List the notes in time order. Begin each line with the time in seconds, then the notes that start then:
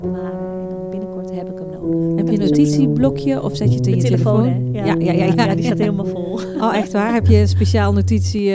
0.02 F#3
1.81 E3
2.39 D3
3.00 C#3
3.63 B2
4.81 E3
6.00 F#3
7.19 F#2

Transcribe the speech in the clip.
bewaren. En dan binnenkort heb ik hem nodig. Heb je een notitieblokje of zet je het in je telefoon? hè? Ja, ja, ja, ja. die staat helemaal vol. Oh, echt waar? Heb je een speciaal notitie?